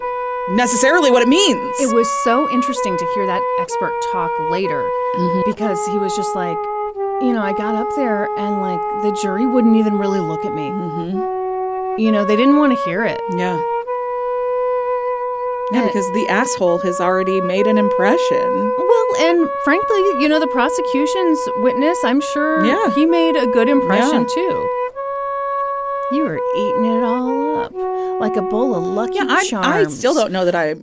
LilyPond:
\new Staff \with { instrumentName = "saxophone" } { \time 4/4 \tempo 4 = 65 b'2 cis''4 b'4 | ais'4 b'4 gis'4. g'8 | gis'1 | fis'4 cis''4 ais'4 b'4~ |
b'2 cis''4 b'4~ | b'4 cis''4 b'2 | cis''4 b'2 cis''4~ | cis''8 b'4 ais'8 fis'2 | }